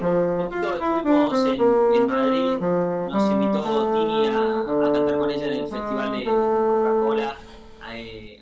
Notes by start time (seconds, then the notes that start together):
0.00 F3
0.50 F4
0.79 E4
1.03 D4
1.30 C4
1.58 A#3
2.08 C4
2.59 F3
3.11 G3
3.63 A3
4.65 D3
5.70 G#3
6.24 A3